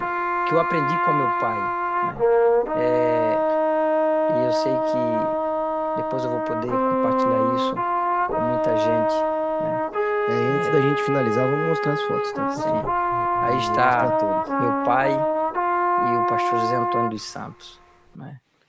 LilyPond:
\new Staff \with { instrumentName = "trombone" } { \time 4/4 \tempo 4 = 112 f'1 | ais4 dis'2.~ | dis'1~ | dis'8 c'2 f'4 dis'8~ |
dis'2~ dis'8 gis'4.~ | gis'2. cis'8 dis'8 | f'2 dis'4 cis'4 | dis'4 f'2. | }